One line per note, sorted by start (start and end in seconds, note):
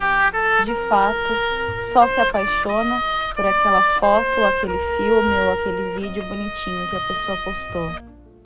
0.00 0.31 G4
0.32 0.66 A4
0.67 2.00 A#4
2.00 2.33 C5
2.33 2.66 D5
2.68 3.34 D#5
3.36 4.02 D5
4.02 4.67 C5
4.67 6.00 A#4
6.02 8.00 D#5